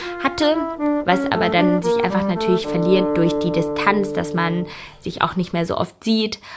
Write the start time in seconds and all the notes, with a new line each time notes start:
0.00 F4
0.52 E4
0.77 D4
1.06 C#4
1.31 A3
1.55 D4
1.82 A#3
2.08 G3
2.33 A3
2.62 D3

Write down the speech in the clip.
hatte was aber dann sich einfach natürlich verliert durch die Distanz, dass man sich auch nicht mehr so oft sieht